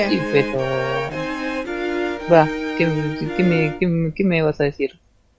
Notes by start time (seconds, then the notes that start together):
0.00 G#3 D#4 C5 G#5
0.56 A#3 A#4 C#5 G5
1.09 C4 D#4 C5 G#5
1.64 D4 F4 A#4 F5
2.19 D#4 G5
3.24 D4 F4 F5